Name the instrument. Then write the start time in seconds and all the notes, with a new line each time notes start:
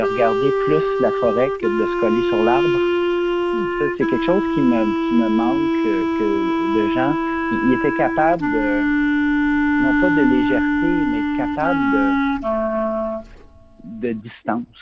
clarinet
0.00 G4
1.60 F4
3.99 E4
8.39 D4
11.60 C#4
12.41 A3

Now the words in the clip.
regarder plus la forêt que de se coller sur l'arbre. Hmm. Ça, c'est quelque chose qui me, qui me manque euh, que de gens. Il, était capable de, non pas de légèreté, mais capable de, de distance